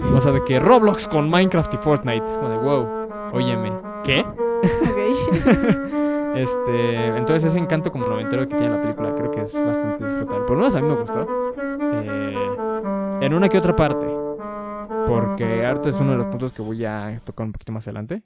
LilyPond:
\new Staff \with { instrumentName = "bassoon" } { \time 4/4 \tempo 4 = 117 b4 a4 gis8 fis8 gis4 | a2 gis8 fis4 gis8~ | gis8 ais4 b4 cis'4 d'8~ | d'8 b4 a4 fis4 b8 |
cis'8 d'4 d4 d'4 cis'8 | b4 ais8 a8 b8 cis'8 d'8 cis'8 | b8 a8 g4 a4 d4 | gis4 a8 g8 fis8 d8 g4 | }